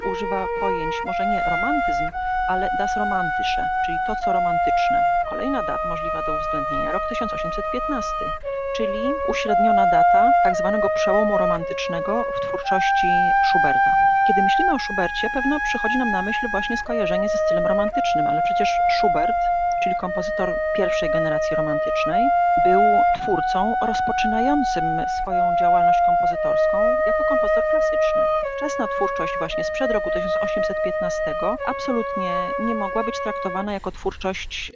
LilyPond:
\new Staff \with { instrumentName = "flute" } { \time 4/4 \tempo 4 = 57 ais'4 f''4 fis''2 | f''4 dis''2. | cis''4 f''4 dis''4 cis''4 | g''2 gis''2 |
dis''4 f''2 dis''4~ | dis''4 f''4 fis''2 | f''4 dis''2 cis''4 | dis''2 cis''2 | }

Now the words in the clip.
używa pojęć może nie romantyzm, ale das romantysche, czyli to, co romantyczne. Kolejna data możliwa do uwzględnienia, rok 1815, czyli uśredniona data tak zwanego przełomu romantycznego w twórczości Schuberta. Kiedy myślimy o Schubercie, pewno przychodzi nam na myśl właśnie skojarzenie ze stylem romantycznym, ale przecież Schubert czyli kompozytor pierwszej generacji romantycznej, był twórcą rozpoczynającym swoją działalność kompozytorską jako kompozytor klasyczny. Wczesna twórczość właśnie sprzed roku 1815 absolutnie nie mogła być traktowana jako twórczość